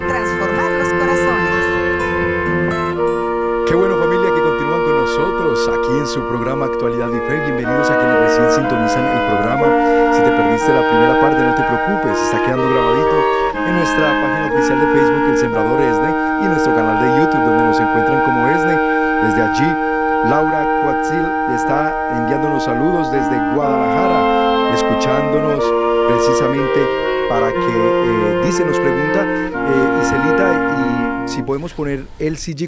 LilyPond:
<<
  \new Staff \with { instrumentName = "flute" } { \time 4/4 \tempo 4 = 61 c''2. d''4~ | d''2.~ d''8. dis''16~ | dis''8. f''2 g''4~ g''16~ | g''16 gis''8 ais''4 gis''2 g''16~ |
g''1~ | g''1 | f''4 dis''4 d''4 c''4~ | c''2 ais'2 | }
  \new Staff \with { instrumentName = "oboe" } { \time 4/4 a'2. ais'4~ | ais'2.~ ais'16 gis'8 fis'16~ | fis'8. b'4 ais'2~ ais'16~ | ais'8. dis''8 cis''8 c''4 ais'4~ ais'16~ |
ais'1~ | ais'1 | c''2 ais'2~ | ais'4 a'4 f'2 | }
  \new Staff \with { instrumentName = "clarinet" } { \time 4/4 f'1~ | f'2.~ f'8. dis'16~ | dis'4.~ dis'16 d'4 dis'4~ dis'16~ | dis'16 f'8 g'4 dis'4 d'4 dis'16~ |
dis'1~ | dis'2.~ dis'8 d'8 | c'2 f'4 g'8 fis'16 g'16 | f'4. dis'8 cis'2 | }
  \new Staff \with { instrumentName = "bassoon" } { \time 4/4 f2. ais4~ | ais2.~ ais8. b16~ | b16 ais8 gis4 ais4 dis4 dis'16~ | dis'8. dis4 gis4 ais4 dis16~ |
dis1~ | dis2 dis'2 | a2 ais4 dis4 | f2 ais,2 | }
>>